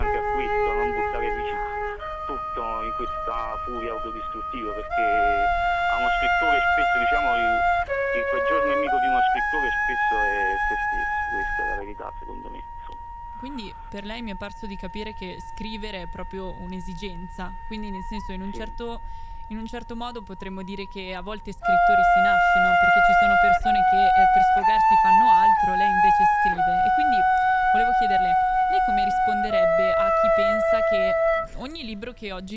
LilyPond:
\new Staff \with { instrumentName = "flute" } { \time 4/4 \tempo 4 = 61 gis'2 dis''2~ | dis''4 f''2. | cis''4 fis''8 gis''2~ gis''8 | ais''1~ |
ais''1~ | ais''2 f''2 | fis''4 a''4 gis''4 fis''4~ | fis''2 e''2 | }